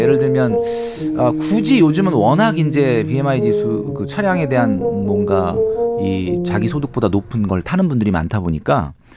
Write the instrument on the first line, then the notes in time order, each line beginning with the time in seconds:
tuba
0.00 A3
0.49 A#3
0.96 D#3
3.36 G#3
3.83 C#3
4.30 C#4
4.53 C4
4.80 A#3
5.04 G#3
5.27 G3
5.53 A3
5.75 A#3
6.25 F3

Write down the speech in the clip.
예를 들면 어, 굳이 요즘은 워낙 이제 BMI 지수 그 차량에 대한 뭔가 이 자기 소득보다 높은 걸 타는 분들이 많다 보니까